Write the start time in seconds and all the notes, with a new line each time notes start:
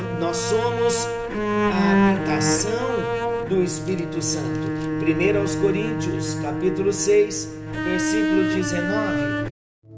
0.00 A#3
1.33 G#3
1.73 G3
2.17 D#3
2.60 A#3
3.48 D#3
7.73 D#4
8.59 D4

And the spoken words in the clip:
Nós somos a habitação do Espírito Santo. 1 aos Coríntios, capítulo 6, versículo 19.